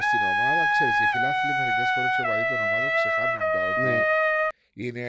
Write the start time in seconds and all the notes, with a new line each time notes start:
0.00 G#5
1.13 F#5
2.24 E5
3.39 D#5